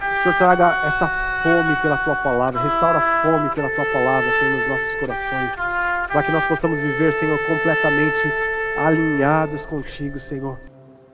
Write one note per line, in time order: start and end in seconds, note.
0.00 0.48 G4
0.48 2.51 F#4
2.54 3.55 E4
3.56 5.08 A4
5.08 5.57 G4
5.57 6.07 F4
6.08 6.59 G4
6.62 9.67 A4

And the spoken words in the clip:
o Senhor traga essa fome pela tua palavra, restaura a fome pela tua palavra, Senhor, nos nossos corações, para que nós possamos viver, Senhor, completamente alinhados contigo, Senhor.